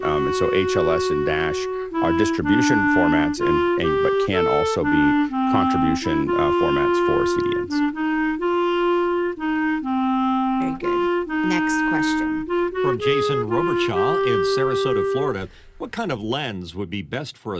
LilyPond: \new Staff \with { instrumentName = "clarinet" } { \time 4/4 \tempo 4 = 125 fis'1 | e'4 d'2 f'4 | g'4 a'4 d'4 c'4~ | c'8 e'8 f'2. |
d'8 dis'4 f'2 dis'8~ | dis'8 c'2 f'4 dis'8~ | dis'2 f'8 fis'8 gis'4 | f'4 g'2. | }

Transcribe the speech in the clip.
Um, and so HLS and Dash are distribution formats, and, and but can also be contribution uh, formats for CDNs. Very good. Next question. From Jason Robertshaw in Sarasota, Florida, what kind of lens would be best for a